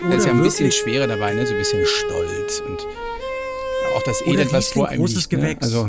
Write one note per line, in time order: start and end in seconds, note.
0.00 0.53 F4
0.55 2.94 G#4
2.94 3.19 A#4
3.19 4.79 C5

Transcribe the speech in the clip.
da ist ja ein bisschen Schwere dabei, ne? So ein bisschen Stolz und auch das Elend, was vor einem liegt. Ne? Also